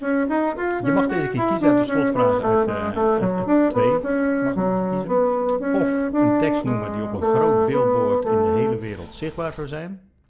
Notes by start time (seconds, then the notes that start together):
0.00 C#4
0.29 D#4
0.56 F4
0.82 C#4
1.08 F#4
1.36 E4
1.60 D4
1.87 C#4
2.14 B3
2.41 A3
2.65 G#3
2.94 A3
3.20 F#3
3.46 D4
3.72 B3
4.03 C#4
4.55 F#3
5.06 B3
5.59 C#4
6.12 D4
6.64 G#3
7.20 A3
7.71 B3
8.23 A3